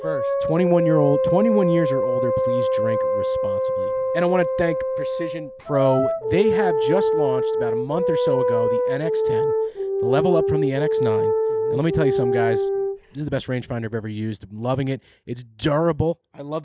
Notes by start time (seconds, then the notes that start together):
0.00 C#5
0.55 C5
5.64 E5
6.21 A4
7.89 B4
9.01 A4
9.75 G4
10.73 A4
11.85 G4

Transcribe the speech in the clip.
31st. 21 year old 21 years or older please drink responsibly and i want to thank precision pro they have just launched about a month or so ago the nx10 the level up from the nx9 mm-hmm. and let me tell you some guys this is the best rangefinder i've ever used i'm loving it it's durable i love